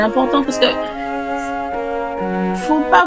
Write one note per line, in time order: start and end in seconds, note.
0.00 0.43 A#3
0.00 0.44 F4
0.00 0.44 A#4
0.00 0.46 C#5
0.44 0.86 C4
0.44 0.88 D#4
0.44 1.72 G#4
0.44 0.92 D#5
0.87 1.72 C#4
0.87 2.61 C#4
0.87 2.18 F5
1.72 2.17 A#3
1.72 2.57 A#4
2.18 2.60 F#3
2.18 3.01 F#5
2.59 3.01 B3
2.59 3.01 D#4
2.59 3.01 B4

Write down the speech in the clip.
important parce que faut pas